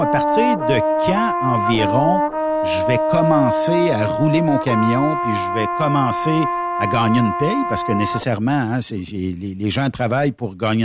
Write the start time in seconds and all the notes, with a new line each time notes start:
0.00 D4
0.58 D#4
1.14 F4
1.77 D4
2.31 D#4
4.68 F4